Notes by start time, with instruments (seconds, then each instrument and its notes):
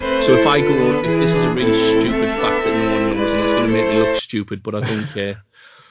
0.00 cello A3, viola C4, violin B4 C5
0.25 viola E4, violin A4
0.49 cello D3, viola F4, violin B4
0.78 viola B3
1.03 cello E3, viola E4, violin G#4
1.34 viola D4
1.56 cello A2, viola C4, violin E4 A4
2.07 cello A3, violin A4 E5
2.36 cello B3, viola D4
2.62 cello C4, viola E4
3.14 cello G#3, violin B4 D5
3.66 cello A3, violin A4 C5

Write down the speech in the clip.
So if I go, it's this is a really stupid fact that no one knows, and it's going to make me look stupid, but I don't care